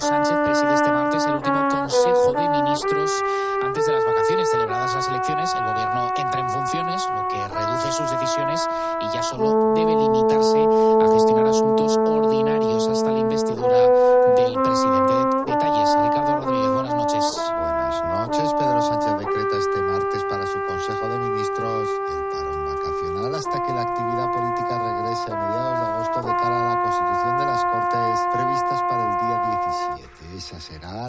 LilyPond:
\new Staff \with { instrumentName = "trombone" } { \time 4/4 \tempo 4 = 64 d'4. cis'8 b8 d'8 g'4 | a'4 fis'2. | e'2 a2~ | a2~ a8 b4 c'8~ |
c'8 d'4 c'8 d'8 e'4 d'8~ | d'8 g'2.~ g'8~ | g'4 f'2 e'4 | f'1 | }